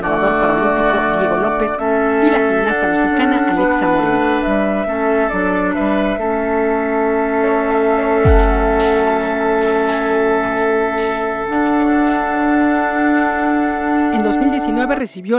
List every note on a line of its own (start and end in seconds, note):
0.00 1.76 D3
0.00 1.77 A3
0.00 1.78 F#4
0.00 1.78 D5
1.77 2.65 A3
1.77 2.65 C#4
1.77 3.56 A4
1.77 2.66 E5
2.65 3.09 D4
2.65 4.86 D4
2.65 4.42 F#5
3.11 3.54 C#4
3.54 3.97 B3
3.54 4.87 B4
3.97 4.41 A3
4.42 4.85 G3
4.42 5.28 E5
4.85 5.30 A3
4.85 5.30 C#4
4.85 5.74 A4
5.28 5.75 F#3
5.28 6.18 D4
5.28 5.73 D5
5.74 6.17 G3
5.74 6.19 B4
5.74 11.47 E5
6.17 11.46 A3
6.17 11.49 C#4
6.17 15.00 A4
11.48 15.00 D4
11.48 15.00 F#5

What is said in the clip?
nadador paralímpico Diego López, y la gimnasta mexicana Alexa Moreno. En 2019 recibió